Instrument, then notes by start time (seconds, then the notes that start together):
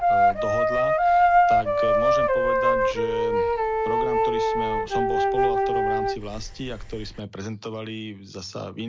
flute
0.00 F5
0.34 D#5
0.98 F5
1.64 D5
2.28 C5
2.95 A#4
3.57 A4
4.89 G4